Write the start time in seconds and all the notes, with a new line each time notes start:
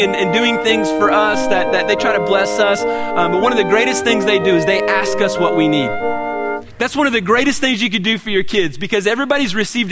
0.00 A#3 D4 A#4 F5
0.67 D#4 G5
1.00 D4
1.31 C4 C5
1.64 A#3
1.97 G#3 F5
2.76 A#3 D4 A#4
3.09 G#4
3.38 B3 G4 G5
4.06 C4 D#4 D#5
4.40 A#3
4.69 G#3 C5
5.02 G3
5.34 G#3 F5
5.99 A#3 D4 A#4
6.30 G#4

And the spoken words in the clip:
and, and doing things for us that, that they try to bless us, um, but one of the greatest things they do is they ask us what we need. That's one of the greatest things you could do for your kids because everybody's received